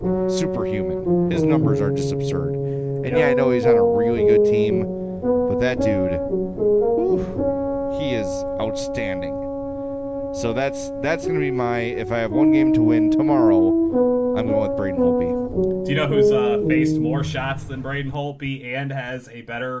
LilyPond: \new Staff \with { instrumentName = "tuba" } { \time 4/4 \tempo 4 = 112 fis2 f8 dis8 cis4~ | cis4.~ cis16 b4 ais4 gis16~ | gis8. fis4 b4 cis'4 fis16~ | fis16 gis8 ais8 fis8 cis'2~ cis'16~ |
cis'1~ | cis'4 fis'2 dis'4~ | dis'4 e'4 b4 cis'4 | b4 fis4 gis4 dis4 | }